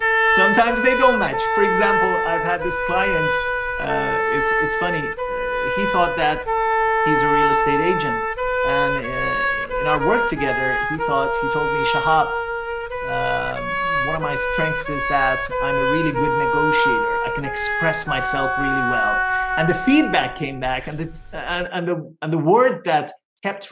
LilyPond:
\new Staff \with { instrumentName = "oboe" } { \time 4/4 \tempo 4 = 93 a'4 b'4 a'2 | b'2 a'2 | b'2 a'2~ | a'4 b'4 cis''4 b'8 ais'8 |
gis'4 ais'2. | b'4 cis''4 b'4 cis''4 | b'4 ais'2 gis'4 | fis'1 | }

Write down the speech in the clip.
Sometimes they don't match. For example i've had this client uh, it's it's funny uh, he thought that he's a real estate agent and uh, in our work together he thought he told me shahab um, one of my strengths is that I'm a really good negotiator. I can express myself really well. And the feedback came back, and the and, and the and the word that kept